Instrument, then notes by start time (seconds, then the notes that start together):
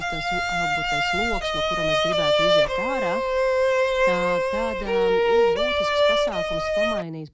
violin
0.00 F5
1.41 D#5
2.12 D5
2.67 C5
4.86 A#4
5.56 D5
6.32 D#5